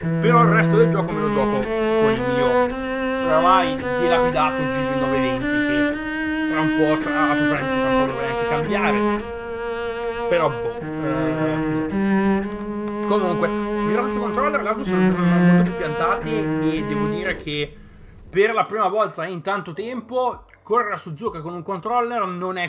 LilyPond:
\new Staff \with { instrumentName = "cello" } { \time 4/4 \tempo 4 = 111 e2 gis4 a4 | b4 c'2 b4 | c'2 d'4 dis'4~ | dis'4 d'4 c'4 ais4 |
gis4 ais2. | dis2 g4 gis4~ | gis2.~ gis8 fis8 | f4 ais4 dis4 gis4 | }